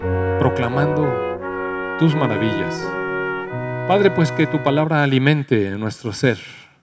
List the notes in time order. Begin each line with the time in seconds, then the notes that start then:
0.00 F#2 A#3 C#4 F#4
0.69 F#3 B3 D#4
1.01 F4 G#4
1.39 C#4 F#4 A#4
2.09 D3 D#4 B4
2.45 E3
2.78 F#3 C#4 A#4
3.46 B2 D#4 B4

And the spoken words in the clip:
proclamando tus maravillas. Padre, pues que tu palabra alimente nuestro ser,